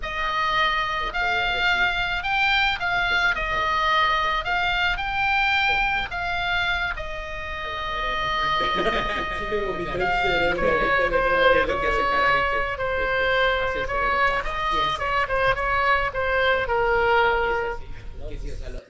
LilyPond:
\new Staff \with { instrumentName = "oboe" } { \time 4/4 \tempo 4 = 108 dis''2 f''2 | g''4 f''4 dis''2 | f''4 g''2 f''4~ | f''8 dis''2.~ dis''8~ |
dis''2 f''4 cis''4 | c''4 cis''2 c''4~ | c''4 cis''4 dis''4 cis''8 c''8 | cis''4 c''4 ais'2 | }